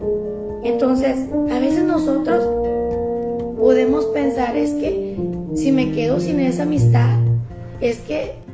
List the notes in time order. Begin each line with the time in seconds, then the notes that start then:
0.00 G#3
0.62 A#3
0.94 C4
1.30 D4
1.60 D#4
2.26 A#3
3.56 A3
4.21 A#3
4.52 D4
4.84 G3
5.17 F3
5.46 D#3
6.11 F3
6.76 A#2